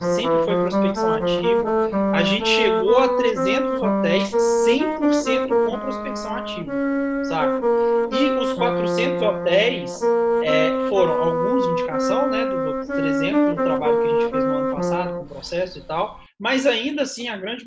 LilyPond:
\new Staff \with { instrumentName = "bassoon" } { \time 4/4 \tempo 4 = 126 f8 e8 f8 g8 a8 f8 ais8 a8 | g4 a4 b4 c'4 | g4 ais4 dis'8 d'8 c'8 ais8 | gis2 cis'4. c'8 |
ais4 c'4 f2~ | f4 ais4 c'4 b4~ | b4 c'2 cis'4 | d'8 c'8 ais4 c'4 f4 | }